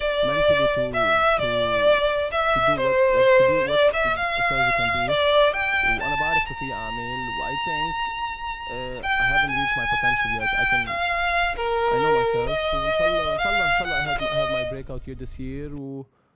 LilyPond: \new Staff \with { instrumentName = "violin" } { \time 4/4 \tempo 4 = 130 d''2 e''4 d''4~ | d''4 e''4 c''2 | d''8 e''8 f''2 d''4 | g''4 a''4 ais''2~ |
ais''2.~ ais''8 g''8~ | g''8 gis''2 g''4 f''8~ | f''4 ais'2 dis''4~ | dis''4 f''4 fis''8 f''16 dis''4~ dis''16 | }